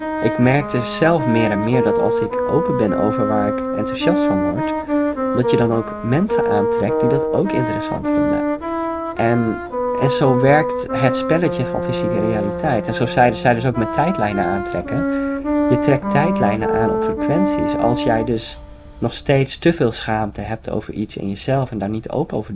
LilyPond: \new Staff \with { instrumentName = "bassoon" } { \time 4/4 \tempo 4 = 105 dis'4 gis4 dis'4 ais4 | b4 c'2 d'4 | dis'8 d'8 c'8 ais8 gis4 ais4 | dis4 dis'4 d'4 e'4 |
f'4 b2 c'4 | f1 | e'4 f'4 cis'4 d'4 | g4 a4 d'2 | }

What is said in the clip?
Ik merk dus zelf meer en meer dat als ik open ben over waar ik enthousiast van word... dat je dan ook mensen aantrekt die dat ook interessant vinden. En, en zo werkt het spelletje van fysieke realiteit. En zo zeiden zij dus ook met tijdlijnen aantrekken. Je trekt tijdlijnen aan op frequenties. Als jij dus nog steeds te veel schaamte hebt over iets in jezelf en daar niet open over